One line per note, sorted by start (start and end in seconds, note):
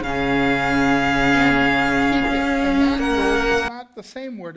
0.00 2.22 C#3
0.00 3.68 C#4
0.00 2.98 F5
0.07 2.99 G#4
2.28 2.98 C#4
2.98 3.68 A#3
2.98 3.68 A#4
2.98 3.68 F#5